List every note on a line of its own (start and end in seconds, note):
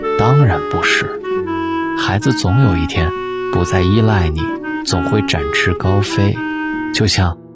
0.01 0.47 A4
0.47 1.20 G#4
1.20 1.43 F#4
1.43 2.16 E4
2.18 2.42 D#4
2.42 2.91 C#4
2.92 4.34 F#4
4.34 4.58 E4
4.60 4.84 D#4
4.85 5.33 C#4
5.33 5.80 G#4
5.80 6.04 F#4
6.06 6.30 E4
6.31 7.01 D#4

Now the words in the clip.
当然不是。孩子总有一天不再依赖你，总会展翅高飞，就像